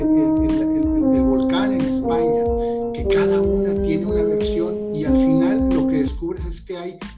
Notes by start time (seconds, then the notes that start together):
0.00 D#4
1.00 C4
2.03 A#3
3.04 G3
4.05 G#3
5.05 C4